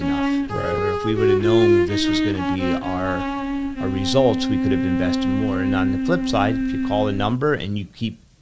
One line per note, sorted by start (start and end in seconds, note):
0.00 0.47 C#4
0.49 1.16 G#4
1.16 1.39 F#4
1.41 1.87 F4
1.87 2.34 D#4
2.36 2.58 C#4
2.58 2.81 C4
2.82 3.75 C#4
3.75 7.36 C4